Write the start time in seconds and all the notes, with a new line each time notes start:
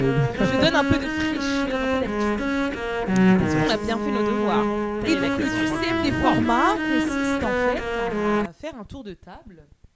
0.00 A#3
0.36 C4
0.69 C#4
1.03 D#4
1.36 C#4
1.71 C4
2.06 G#3
2.38 C#4
2.74 A#3
3.06 F#3
3.40 D#3
3.71 G#3
5.07 C#4
5.42 D#4
5.74 E4
6.09 D#4
6.43 E4
6.76 D#4
7.08 C#4
7.43 B3
7.78 A#3
8.11 G#3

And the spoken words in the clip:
euh, Je donne un peu de fraîcheur, un peu d'actualité. Donne du Est-ce qu'on a bien fait nos devoirs Et donc le QCM des formats consiste en fait à faire un tour de table